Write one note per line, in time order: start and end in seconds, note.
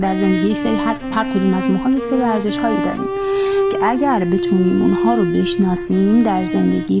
0.03 0.49 D#4
0.49 0.98 D4
1.00 1.96 C4
1.96 2.45 A#3
2.47 2.96 D4
2.96 3.93 G4
3.93 5.90 F4
5.91 6.89 D#4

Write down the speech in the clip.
در زندگی یک سری هر, هر کدوم از ماها یک سری ارزش هایی داریم که اگر بتونیم اونها رو بشناسیم در زندگی